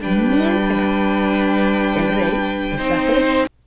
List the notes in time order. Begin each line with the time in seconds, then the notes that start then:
0.00 G3 D4 B4 G5
2.76 C4 D#4 C5